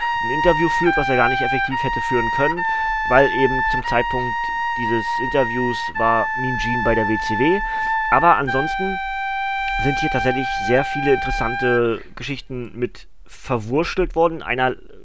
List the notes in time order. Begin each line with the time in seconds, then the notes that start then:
0.00 A#5
0.85 G5
1.71 A#5
2.56 A5
3.83 A#5
5.94 A5
8.46 G5